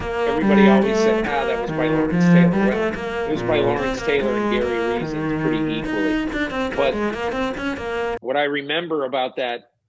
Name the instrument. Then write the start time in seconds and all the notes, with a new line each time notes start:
cello
0.00 A#3
0.41 G3
0.82 A3
1.27 A#3
1.68 D#3
2.11 F3
2.52 G3
2.72 A3
2.94 A#3
3.35 A#2
3.77 C4
3.97 A#3
4.21 G#3
4.62 A#3
5.00 D#3
5.85 D#4
6.32 D4
6.50 C4
6.73 A#3
6.92 G#3
7.13 A#3
7.31 C4
7.57 C#4
7.76 A#3